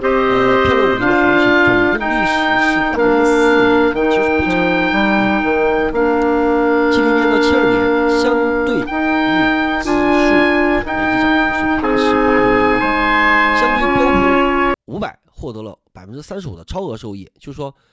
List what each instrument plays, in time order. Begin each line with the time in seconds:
0.00 bassoon C4, clarinet G4, trumpet C5, oboe D#5
0.98 bassoon D4, clarinet F4, oboe F5
1.46 trumpet A#4
1.97 clarinet D#4, bassoon D#4, oboe G5
2.94 bassoon A#3, clarinet D4, oboe F5
3.92 bassoon D#3, clarinet D#4, oboe G5
4.45 bassoon F3
4.92 bassoon G3
5.43 bassoon D#3
5.91 bassoon A#3, clarinet D4, oboe F5
8.86 clarinet D#4, bassoon D#4, oboe G5
9.84 bassoon D4, clarinet F4, oboe G#5
10.84 bassoon D#4, clarinet D#4, oboe G5
11.81 bassoon C4, trumpet G#4, oboe G#5
12.80 bassoon G#3, trumpet C5
13.79 bassoon C#4, clarinet F4, trumpet C#5